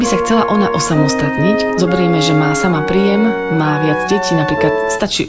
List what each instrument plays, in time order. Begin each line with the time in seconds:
0.00 tuba A#3, trombone F4, horn A#4, trumpet C#5
0.90 tuba C4, trombone D#4, trumpet D#5
1.36 horn G#4
1.80 trombone C#4, tuba C#4
1.86 trumpet F5
2.71 tuba F#3, horn A#4, trumpet F#5
3.63 trombone F#4, horn B4, trumpet G#5
4.09 horn C#5, trumpet A5
4.55 tuba A3, trombone E4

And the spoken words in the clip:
by sa chcela ona osamostatniť, zoberieme, že má sama príjem, má viac detí, napríklad stačí